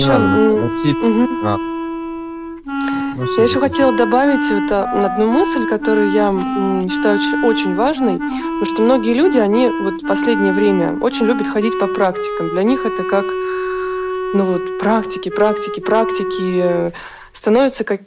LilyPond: \new Staff \with { instrumentName = "clarinet" } { \time 4/4 \tempo 4 = 114 cis'4 e'2.~ | e'4 cis'4 fis'4 e'4 | d'4 b4 e'4 d'4 | c'4 d'2 c'8 d'16 c'16 |
e'4. d'8 e'4 d'4~ | d'4 cis'4 fis'4 gis'4 | fis'1~ | fis'4 gis'4 fis'2 | }